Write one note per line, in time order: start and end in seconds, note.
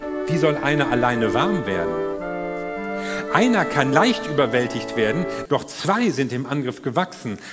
0.00 4.36 D4
0.00 1.08 D4
0.00 0.54 F#4
0.00 2.17 A4
0.54 1.08 E4
1.08 1.63 D3
1.08 1.63 F4
1.63 2.18 E3
1.63 2.17 G4
2.18 2.72 F3
2.18 4.92 A4
2.18 3.27 F5
2.75 3.28 G3
3.27 4.34 A3
3.27 3.81 E5
3.84 4.38 D5
4.34 5.43 A2
4.34 5.45 C#4
4.34 5.45 E5
4.92 5.45 G4